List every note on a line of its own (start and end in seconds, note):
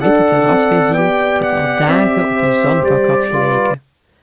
0.00 0.48 D4
0.00 0.95 A4
0.00 2.34 D5
0.00 0.94 F#5
0.48 0.91 C4
0.91 1.85 B3
0.91 3.30 G4
0.91 1.40 G5
1.42 1.89 F#5
1.87 2.80 C4
1.87 2.82 E5
2.34 3.27 C5
2.81 3.74 G3
2.81 3.74 D5
3.32 3.74 F4
3.32 3.74 B4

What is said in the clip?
witte terras weer zien dat al dagen op een zandbak had geleken.